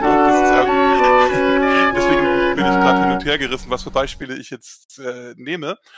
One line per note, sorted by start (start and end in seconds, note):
0.00 0.64 D4
0.00 1.92 F#4
0.00 0.32 A4
0.00 0.66 F#5
0.33 0.64 B4
0.64 0.96 C#4
0.64 0.96 C#5
0.64 1.28 A5
0.96 1.28 B3
0.96 1.27 D5
1.27 1.91 C#4
1.27 1.59 B4
1.27 2.56 G#5
1.61 1.93 D5
1.91 2.55 C#3
1.91 2.56 F4
1.91 2.23 C#5
2.23 2.55 B4
2.57 3.21 F#3
2.57 3.21 C#4
2.57 3.20 A#4
2.57 3.22 F#5